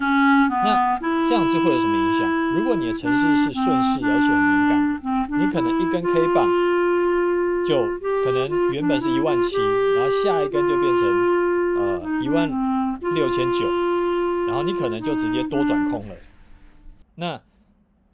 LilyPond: \new Staff \with { instrumentName = "clarinet" } { \time 4/4 \tempo 4 = 120 cis'4 b4 e'2~ | e'2 d'4 c'4 | d'2 c'8 d'8 e'4 | f'1 |
g'4 f'8 d'8 e'8 f'8 g'4~ | g'4 f'2. | dis'8 d'8 c'4 f'2~ | f'2 dis'4 d'4 | }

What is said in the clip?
那这样子会有什么影响？如果你的程式是顺势而且很敏感的，你可能一根 K 棒 就可能原本是一万七，然后下一根就变成呃一万六千九，然后你可能就直接多转空了。那